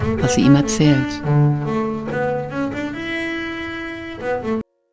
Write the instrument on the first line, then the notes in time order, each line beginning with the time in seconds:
double bass
0.00 A3
0.20 B3
0.42 C#4
0.63 A3
0.83 D4
1.24 D3
1.65 A3
2.11 B3
2.50 C#4
2.73 D4
2.93 E4
4.21 B3
4.42 A3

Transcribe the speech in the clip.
was sie ihm erzählt.